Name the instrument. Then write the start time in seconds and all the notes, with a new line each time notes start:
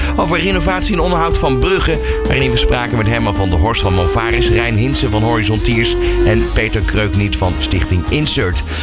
viola
0.00 D4
0.90 G4
1.85 A4
2.78 D4
3.75 G4
4.20 F4
4.67 D#4
5.60 F4
6.51 D#4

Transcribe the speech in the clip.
Over renovatie en onderhoud van bruggen. Waarin we spraken met Herman van der Horst van Movaris. Rijn Hinsen van Horizontiers. En Peter Kreukniet van Stichting Insert.